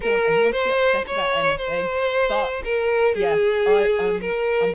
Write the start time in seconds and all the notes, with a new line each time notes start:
0.01 A#4
0.52 C5
1.06 C#5
1.57 C5
2.64 A#4
3.15 G#4
4.21 A#4